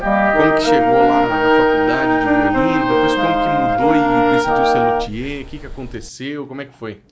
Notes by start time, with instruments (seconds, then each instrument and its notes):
0.00 bassoon G3, clarinet A#3, oboe G4, flute D#5
0.32 bassoon D#3, clarinet D#4
0.61 bassoon A#3, oboe A#4, flute F5
0.95 clarinet D4
1.26 bassoon D#3, clarinet D#4, flute G5
1.91 bassoon D#4
2.24 bassoon D4
2.53 bassoon C4, oboe C5
2.88 bassoon A#3
3.15 bassoon G#3, flute F5
3.78 bassoon A#3, clarinet D4, oboe A#4
4.41 bassoon D#3, clarinet A#3, flute G5